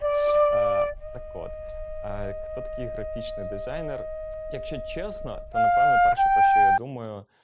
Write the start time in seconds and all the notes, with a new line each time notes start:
0.00 D5
0.91 D#5
5.52 F5
6.16 G5